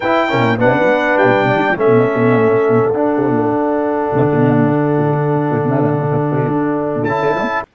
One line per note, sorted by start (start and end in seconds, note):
0.00 0.57 E4
0.00 0.28 E4
0.00 0.28 B4
0.00 0.59 G5
0.28 0.57 C#4
0.28 0.59 A#4
0.57 1.16 B3
0.57 1.76 D4
0.57 1.47 B4
0.57 1.18 F#5
1.16 1.75 G3
1.16 1.77 G5
1.47 1.76 D5
1.76 2.93 A3
1.76 2.94 C#4
1.76 7.64 A4
1.76 2.93 E5
2.93 4.11 D4
2.93 7.06 D4
2.93 7.03 F#5
4.12 6.46 D3
6.46 7.03 D4
7.03 7.62 C#4
7.03 7.64 E4
7.03 7.62 A5